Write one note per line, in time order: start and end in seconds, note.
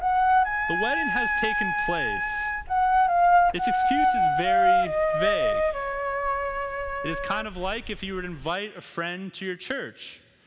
0.00 0.44 F#5
0.44 2.65 G#5
2.67 3.07 F#5
3.07 3.51 F5
3.56 4.43 F#5
4.43 4.85 F5
4.85 5.73 D#5
5.73 7.49 C#5